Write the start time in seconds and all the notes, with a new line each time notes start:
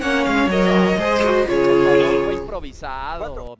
0.00 A#3 C#4 C#5 F#5
0.24 G#3 F5
0.47 F#3 A#4 D#5
0.97 G#3 G#4 C5
1.24 F#4
1.46 C#3 F4 G#4 C#5